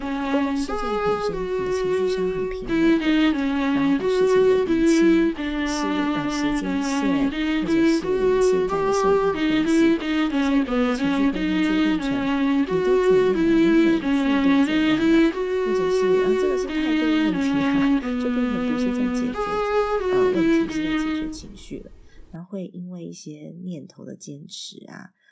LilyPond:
\new Staff \with { instrumentName = "viola" } { \time 4/4 \tempo 4 = 90 cis'4 gis'4 fis'2 | e'8 dis'8 cis'4 fis'4 e'4 | d'2 cis'4 dis'8 e'8 | fis'4 g'4 dis'8 e'8 dis'8 cis'8 |
b8 cis'8 dis'4 cis'4 fis'4 | e'4 cis'4 dis'8 e'8 fis'4~ | fis'4 dis'4 cis'4 b4~ | b4 gis'4 fis'8 e'8 dis'4 | }